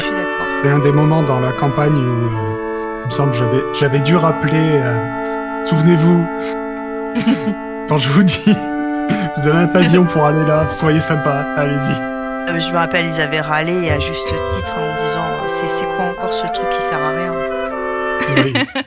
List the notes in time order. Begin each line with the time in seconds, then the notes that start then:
0.00 D4 F#4 A4 D5
0.41 C#4
0.73 B3 B4
1.17 A3
1.51 G#3 E4
2.31 A3 A4 C#5
3.07 D3 F#4 D5
3.83 A3 C#4 E5
8.44 D4 F#5
9.97 G4 D5
10.03 B3
10.76 C4 E5
13.84 G4 C5
14.22 B3
14.61 A3 A4 F5
15.36 E3 G4 G5
16.16 A3 A4 F5
16.51 B3 G4 D5
16.92 C4 E5
17.31 C5
17.49 B4
17.69 F#4 A4 D5